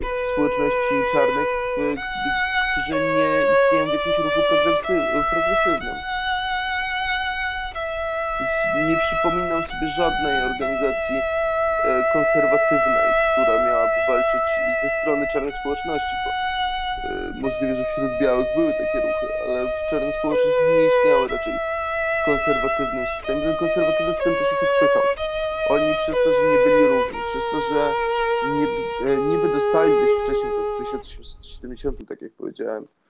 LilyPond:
\new Staff \with { instrumentName = "violin" } { \time 4/4 \tempo 4 = 62 b'2 fis''4 cis''4 | d''4 e''4 fis''2 | e''2 fis''4 e''4~ | e''1 |
fis''2 dis''2~ | dis''4 b'4 e''2 | dis''4 cis''4 dis''4 b'4 | ais'2 gis'2 | }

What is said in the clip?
społeczności czarnych w, którzy nie istnieją w jakimś ruchu progresywnym. Nie przypominam sobie żadnej organizacji e, konserwatywnej, która miałaby walczyć ze strony czarnych społeczności, bo e, możliwe, że wśród białych były takie ruchy, ale w czarnych społeczności nie istniały raczej w konserwatywnym systemie. Ten konserwatywny system też ich odpychał. Oni przez to, że nie byli równi, przez to, że nie, e, niby dostali dość wcześniej, to w 1870, tak jak powiedziałem,